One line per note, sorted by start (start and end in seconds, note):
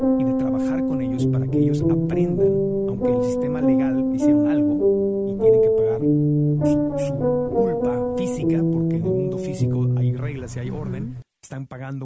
0.00 1.18 C4
1.18 1.48 C3
1.50 1.80 D3
1.81 2.11 E3
2.11 2.36 F3
2.36 2.96 G3
3.01 3.61 B3
3.61 4.20 C4
4.20 4.79 D4
4.79 5.39 G3
5.39 5.99 A3
5.99 6.59 D3
6.60 6.89 D4
6.89 7.19 C#4
7.20 7.50 B3
7.54 7.79 A#3
7.79 8.39 B3
8.42 9.02 E3
9.03 9.59 F#3
9.59 10.19 B2